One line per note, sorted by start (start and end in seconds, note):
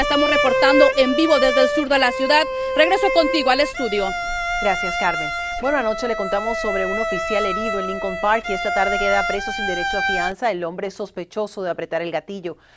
0.00 0.47 D5
0.47 0.92 C5
0.92 1.86 D5
1.91 3.73 C5
3.73 5.61 F5
5.64 8.43 E5
8.43 9.37 F5
9.37 10.31 G5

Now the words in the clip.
Estamos reportando en vivo desde el sur de la ciudad. Regreso contigo al estudio. Gracias, Carmen. Bueno, anoche le contamos sobre un oficial herido en Lincoln Park y esta tarde queda preso sin derecho a fianza el hombre sospechoso de apretar el gatillo.